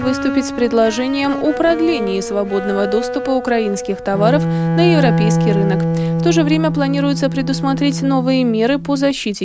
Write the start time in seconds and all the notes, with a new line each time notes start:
0.00 C#4
0.83 D#4
1.25 C#4
1.44 B3
1.67 A#3
2.48 B3
4.13 E3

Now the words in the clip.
выступить с предложением о продлении свободного доступа украинских товаров на европейский рынок. В то же время планируется предусмотреть новые меры по защите